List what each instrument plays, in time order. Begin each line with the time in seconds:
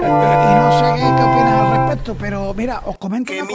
0.00 tuba D3, saxophone D4, viola B4, flute F5
0.98 tuba C3, saxophone E4, viola C5, flute G5